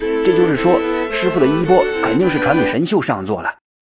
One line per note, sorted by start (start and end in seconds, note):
0.00 0.29 A3
0.00 0.28 C4
0.00 0.54 E4
0.00 0.53 A4
0.30 0.55 B3
0.30 0.56 D4
0.53 0.81 C4
0.53 1.09 E4
0.53 1.09 A4
0.53 1.63 E5
0.81 1.07 B3
1.07 1.62 A3
1.07 1.36 A4
1.07 1.37 C5
1.38 1.65 G4
1.38 1.63 B4
1.63 1.92 D4
1.63 1.93 F#4
1.63 2.18 A4
1.63 2.19 F#5
1.92 2.20 C4
1.92 2.19 E4
2.19 2.74 B3
2.19 2.74 D4
2.19 2.74 B4
2.19 2.74 G5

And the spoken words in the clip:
这就是说，师傅的衣钵肯定是传给神秀上座了